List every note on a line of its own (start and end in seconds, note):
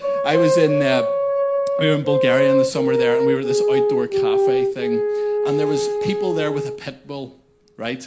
0.00 0.32 C#5
0.32 0.65 C5
0.65 2.02 C#5
2.04 2.72 C5
2.74 3.41 A#4
3.41 4.09 G#4
4.09 4.77 G4
4.77 6.82 G#4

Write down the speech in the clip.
I was in, uh, we were in Bulgaria in the summer there, and we were at this outdoor cafe thing, and there was people there with a pit bull right?